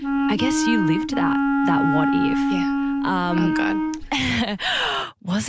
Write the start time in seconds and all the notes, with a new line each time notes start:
0.00 C#4
0.34 D#4
1.07 C#4
3.25 D#4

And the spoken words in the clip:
I guess you lived that, that what if. Yeah. Um, oh, God. was